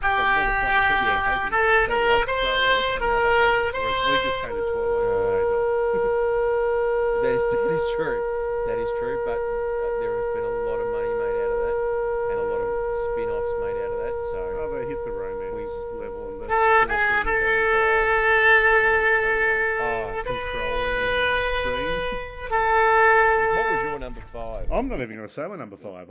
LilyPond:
\new Staff \with { instrumentName = "oboe" } { \time 4/4 \tempo 4 = 80 g'2 a'8 ais'8 c''4 | ais'4 c''4 ais'2~ | ais'1~ | ais'1~ |
ais'1~ | ais'2 a'8 gis'8 a'4~ | a'2. b'4~ | b'2 a'2 | }